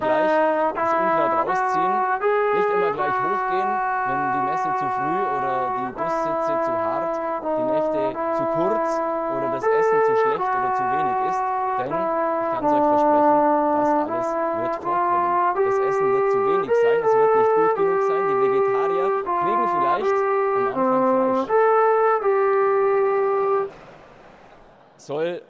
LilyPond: \new Staff \with { instrumentName = "trombone" } { \time 4/4 \tempo 4 = 81 dis'4 e'4 fis'4 gis'4 | fis'1 | e'2 dis'4 e'4~ | e'4 a'4 fis'2 |
e'4 d'2 e'4 | f'4 g'4. ais'8 a'4 | g'2 f'4 g'4 | c'4 a'4 g'2 | }